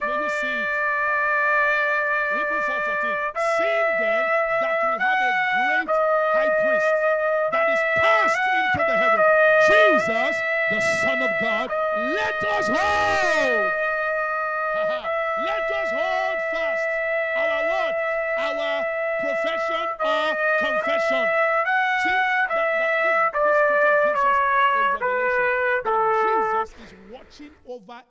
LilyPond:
\new Staff \with { instrumentName = "trumpet" } { \time 4/4 \tempo 4 = 72 d''1 | e''2 fis''4 dis''4~ | dis''4 e''4 fis''8 e''8 dis''4 | e''2 dis''2~ |
dis''2 e''2~ | e''1 | dis''4 e''4 fis''4 e''4 | d''4 cis''4 b'4 a'4 | }